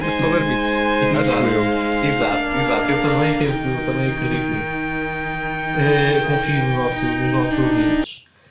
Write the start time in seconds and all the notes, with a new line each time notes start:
0.00 G#3 D#4 C5 G#5
1.15 F5
2.30 A#3 D4 A#4
3.46 D#3 D#4 G5
6.92 D#4
7.49 D4